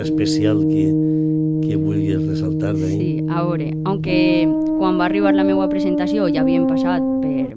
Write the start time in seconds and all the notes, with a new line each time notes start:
0.00 D#3
4.06 D#4
5.21 D4
6.35 C4